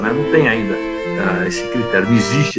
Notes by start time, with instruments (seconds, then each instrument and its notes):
0.00 cello A2, viola C4, violin E4 A4
0.49 cello A3, viola E4, violin A4 C5
1.01 cello F3, viola F4
1.53 cello A#3, violin A#4 D5
2.01 cello G3, viola G4, violin E5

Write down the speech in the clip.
né? Não tem ainda uh, esse critério, não existe